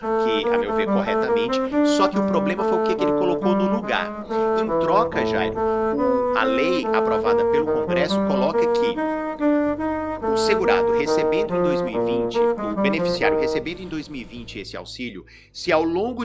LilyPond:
\new Staff \with { instrumentName = "bassoon" } { \time 4/4 \tempo 4 = 141 a4 ais8 a8 g8 a8 ais8 c'8 | d'4 g4 a4 d4 | g4 gis4 a4 e4 | a,4 a4 b4 c'4 |
a4 ais4 dis8 f8 g4 | ais4 dis'4 d'4 dis'4 | a4 ais4 dis4 f4 | ais,4 ais8 gis8 g8 f8 dis4 | }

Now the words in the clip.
que, a meu ver, corretamente. Só que o problema foi o que, que ele colocou no lugar. Em troca, Jairo, o, a lei aprovada pelo Congresso coloca que o segurado recebendo em 2020, o beneficiário recebendo em 2020 esse auxílio, se ao longo